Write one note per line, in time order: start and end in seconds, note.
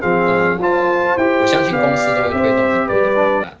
0.00 0.58 F3
0.00 0.58 C4
0.00 0.57 G#4
0.00 0.58 F5
0.58 1.15 F4
0.58 1.18 F4
0.58 1.75 C5
0.58 1.17 A5
1.17 1.70 E4
1.17 3.15 G4
1.17 1.73 G5
1.70 2.27 B3
1.70 2.32 D5
1.70 2.30 F5
2.31 2.89 C4
2.31 2.86 C5
2.31 2.88 E5
2.86 3.44 G3
2.86 3.43 B4
2.86 3.44 D5
3.15 3.44 D4